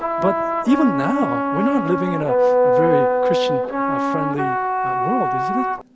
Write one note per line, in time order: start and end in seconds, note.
0.00 0.66 E4
0.66 2.25 C#4
2.27 3.68 B3
3.68 4.37 C#4
4.37 5.78 F#4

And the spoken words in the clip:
But even now, we're not living in a, a very Christian uh, friendly uh, world, isn't it?